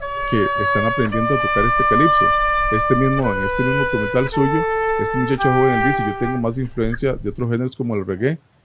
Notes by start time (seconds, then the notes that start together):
0.00 C#5
1.11 D5
3.22 B4
4.32 A4
5.37 G4